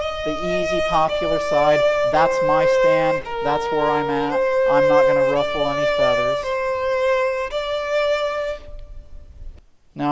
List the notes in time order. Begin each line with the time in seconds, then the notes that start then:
0.00 D#5
1.08 D5
2.14 C5
3.24 A#4
4.30 C5
5.36 D5
6.43 C5
7.50 D5